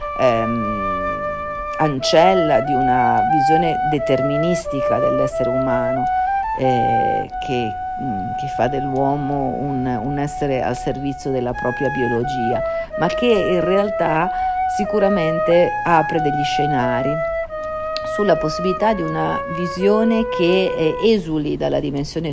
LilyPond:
\new Staff \with { instrumentName = "flute" } { \time 4/4 \tempo 4 = 91 d''2. e''4 | fis''4 g''8 fis''8 e''4 d''4 | e''4 fis''8 g''16 a''16 g''4 fis''4~ | fis''1~ |
fis''4. gis''4 fis''8 e''8 dis''8~ | dis''4 e''8 fis''4 dis''4 gis''8~ | gis''8 fis''4 e''4 dis''4.~ | dis''8 cis''4. b'2 | }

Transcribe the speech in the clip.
ehm, ancella di una visione deterministica dell'essere umano eh, che, mm, che, fa dell'uomo un, un essere al servizio della propria biologia, ma che in realtà sicuramente apre degli scenari sulla possibilità di una visione che eh, esuli dalla dimensione